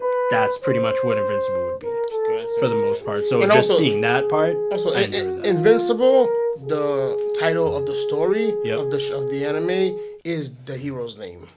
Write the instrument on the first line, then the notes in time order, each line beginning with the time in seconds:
horn
0.00 B4
0.62 C5
1.82 A#4
2.10 A4
2.40 A#4
3.00 G#4
5.09 F#4
5.38 F4
5.98 A#4
6.62 G#4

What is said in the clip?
that's pretty much what Invincible would be Okay, for the most part. So And just also- seeing that part, Also, I enjoyed that. Invincible, the title of the story Yep. of the of the anime is the hero's name.